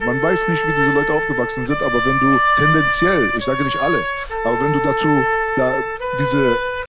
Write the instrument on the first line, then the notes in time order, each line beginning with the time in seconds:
oboe
0.00 A4
1.69 D5
3.40 C#5
4.29 A4
6.00 B4